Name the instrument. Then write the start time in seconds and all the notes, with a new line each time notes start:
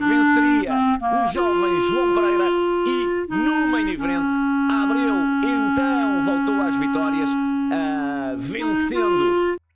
clarinet
0.00 D4
0.66 C4
0.99 A#3
1.34 F4
3.27 D#4
3.96 C#4
8.57 D#4
8.92 F4